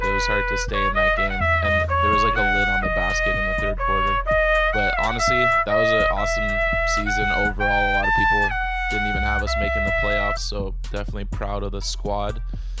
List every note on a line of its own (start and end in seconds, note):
0.00 0.70 B4
0.72 0.94 C#5
0.94 1.17 D#5
1.17 1.28 E5
1.29 1.40 F#5
1.40 1.63 E5
1.63 1.86 D#5
1.89 2.35 C#5
2.35 2.82 F#5
2.82 3.76 D#5
3.78 4.25 C#5
4.26 4.72 D#5
4.72 4.96 F#5
4.96 5.08 E5
5.08 5.18 F#5
5.18 5.66 E5
5.68 6.15 D#5
6.16 7.05 E5
7.05 7.52 F#5
7.59 8.03 G5
8.03 8.50 A5
8.50 9.44 F#5
9.46 10.37 E5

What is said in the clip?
It was hard to stay in that game, and there was like Yeah. a lid on the basket in the third quarter. But honestly, that was an awesome season overall. A lot of people didn't even have us making the playoffs, so definitely proud of the squad.